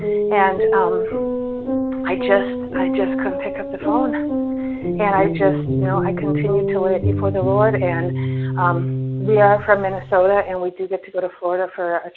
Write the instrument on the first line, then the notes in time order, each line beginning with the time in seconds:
tuba
0.00 G#3
0.56 A3
1.11 B3
1.66 C4
2.17 B3
2.73 C4
3.26 C#4
3.83 D4
4.28 C4
4.83 F3
5.14 E3
5.38 D3
5.66 C3
5.92 F3
6.19 D3
6.46 G3
7.01 G2
7.41 C3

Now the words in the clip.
And um, I just, I just couldn't pick up the phone and I just, you know, I continued to lay it before the Lord. And um, we are from Minnesota, and we do get to go to Florida for a